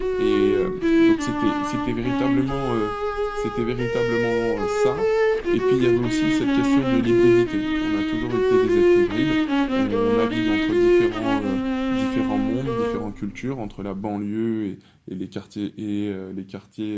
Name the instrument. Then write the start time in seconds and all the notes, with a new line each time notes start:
viola
0.00 F#4
0.81 E4
1.18 D4
2.04 C#4
2.47 G#4
3.78 A#4
4.57 G#4
4.98 A4
5.44 F4
5.58 F#4
5.80 F4
6.04 D#4
6.42 C#4
6.81 C4
7.06 F4
7.46 D#4
8.31 F#4
8.67 F4
9.11 D#4
9.47 C#4
9.67 C4
9.91 A#3
10.30 D#4
10.71 F4
11.12 D#4
11.22 C#4
11.41 C4
12.66 A#3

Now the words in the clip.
Et donc, c'était véritablement, c'était véritablement ça. Et puis il y avait aussi cette question de l'hybridité. On a toujours été des êtres hybrides. On navigue entre différents, euh, différents mondes, différentes cultures, entre la banlieue et, et les quartiers, et, euh, les quartiers